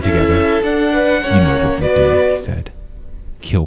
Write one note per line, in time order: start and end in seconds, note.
0.00 0.60 C#4
0.00 0.62 E4
0.00 0.93 A4
0.00 0.62 E5
0.62 1.22 D4
0.62 1.24 D4
0.62 1.81 F#5
0.93 1.22 B4
1.22 1.82 A#3
1.22 1.82 C#4
1.22 1.80 C#5
1.80 2.43 B3
1.80 2.42 F#4
1.80 2.40 B4
1.80 2.41 D5